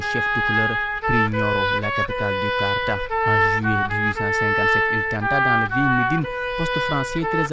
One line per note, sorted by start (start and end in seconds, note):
0.00 1.02 G#4
1.02 1.28 A4
1.32 1.82 B4
1.82 2.07 C#5
2.08 3.09 B4
3.09 3.61 A4
3.63 3.88 F#4
3.88 4.14 G#4
4.15 5.18 A4
5.20 5.69 G4
5.69 6.21 F#4
6.23 7.22 B4
7.22 7.48 A4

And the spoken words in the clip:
chef de couleur prit Nyoro, la capitale du Karta. En juillet 1857, il tenta dans la ville Médine, poste français très